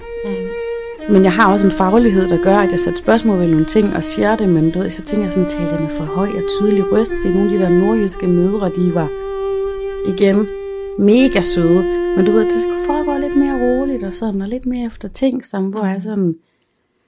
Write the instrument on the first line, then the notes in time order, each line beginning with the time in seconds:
viola
0.00 A#4
0.98 D#4
1.99 F4
3.04 D#4
5.06 D4
6.06 G4
7.08 F4
8.13 G4
11.17 F4